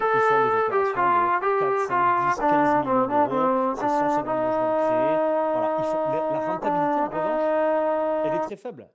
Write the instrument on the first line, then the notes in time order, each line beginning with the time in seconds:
trombone
0.00 A4
0.71 G4
0.96 F4
1.41 G4
1.89 F4
2.40 D4
2.85 C4
3.08 D4
3.29 C4
3.80 D4
4.25 D#4
6.63 D4
7.11 D#4